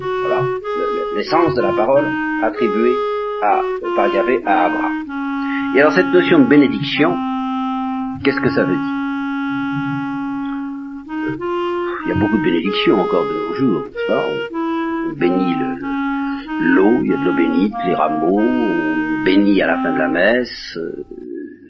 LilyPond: \new Staff \with { instrumentName = "clarinet" } { \time 4/4 \tempo 4 = 95 fis'4 gis'4 fis'8 f'8 dis'4 | gis'4. fis'8 f'4 dis'4 | cis'2. c'4~ | c'4 cis'2.~ |
cis'4. dis'8 f'4 dis'4 | gis'2 ais'4 e'4 | c'4 cis'4 dis'4 cis'4 | ais4 dis'2 c'4 | }